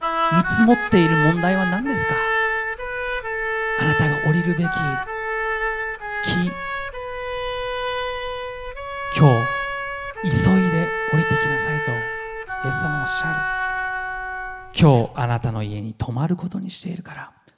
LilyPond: \new Staff \with { instrumentName = "oboe" } { \time 4/4 \tempo 4 = 130 e'4 fis'8 gis'8 a'4 gis'4 | a'2 b'4 a'4~ | a'2 fis'4 a'4~ | a'4 gis'4 cis''4 b'4~ |
b'2. cis''4~ | cis''2 a'2~ | a'2. fis'4~ | fis'1 | }